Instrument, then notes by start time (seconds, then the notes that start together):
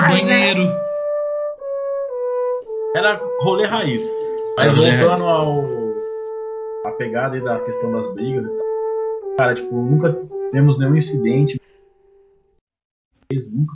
horn
0.00 C#5
0.51 D5
1.58 C#5
2.09 B4
2.65 A4
3.16 B4
3.70 A4
7.38 B4
8.17 G4
8.43 A4
9.21 G4
9.47 F#4
10.29 G4
10.52 A4
10.81 F#4
11.06 G4